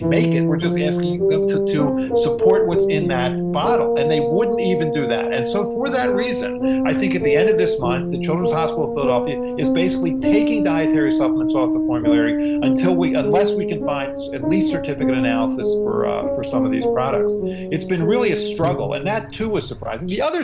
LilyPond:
\new Staff \with { instrumentName = "tuba" } { \time 4/4 \tempo 4 = 100 e4 f4 g4 c'8 ais8 | a8 g8 f4 ais2~ | ais2 b4 c'4 | a4 f4 ais4 b4 |
c'4 d'4 dis'2 | d'4 c'4 gis4 cis'4 | dis'8 cis'8 c'4 gis4 cis'8 c'8 | ais8 gis8 fis4 gis4 cis4 | }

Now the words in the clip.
make it. We're just asking them to, to support what's in that bottle. And they wouldn't even do that. And so for that reason, I think at the end of this month, the Children's Hospital of Philadelphia is basically taking dietary supplements off the formulary until we, unless we can find at least certificate analysis for, uh, for some of these products. It's been really a struggle. And that too was surprising. The other